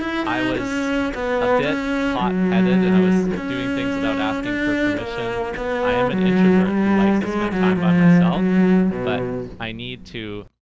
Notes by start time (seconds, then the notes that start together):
0.00 E4
0.26 D#4
0.57 C#4
1.14 B3
1.63 C#4
2.19 F#3
3.36 C#4
4.43 D4
4.97 A#3
5.56 B3
6.11 F#3
6.65 G3
7.24 G#3
7.51 F#3
7.76 F3
8.35 F#3
8.90 B2